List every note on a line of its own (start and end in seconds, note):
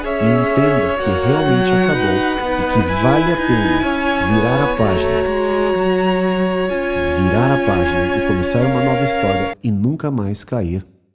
0.00 0.99 C#4
0.00 0.95 G#4
0.00 1.93 C#5
0.00 0.99 E5
0.97 1.46 A#3
0.97 2.40 F#4
0.97 2.87 F#5
1.47 1.90 F#3
1.90 2.38 D#4
1.90 3.83 B4
2.40 2.87 B3
2.40 2.89 D#4
2.87 3.35 E4
2.87 4.79 E4
2.87 4.78 G#5
3.37 3.82 D#4
3.82 4.29 C#4
3.82 9.53 C#5
4.29 4.77 B3
4.77 5.25 A3
4.77 6.68 F#4
4.77 6.68 A#5
5.26 5.73 G#3
5.74 6.69 F#3
6.68 9.53 C#4
6.68 8.59 F4
6.68 8.59 G#5
8.60 9.53 A#4
8.60 9.53 F5